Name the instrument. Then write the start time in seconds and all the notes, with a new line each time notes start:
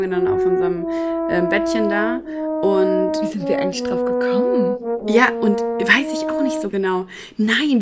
horn
0.00 F#4
0.74 E4
2.23 D#4
3.35 C#4
3.72 B3
4.80 A#3
5.01 G#3
5.19 A#3
5.95 D#4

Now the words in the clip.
wir dann auf unserem ähm, Bettchen da und Wie sind wir eigentlich drauf gekommen? ja, und weiß ich auch nicht so genau. Nein,